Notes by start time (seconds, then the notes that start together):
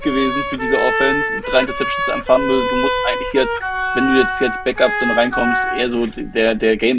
0.00 C#5
0.58 A4
1.43 B4
1.66 C#5
2.26 B4
3.34 A#4
3.60 F#4
4.75 G#4
5.31 F#4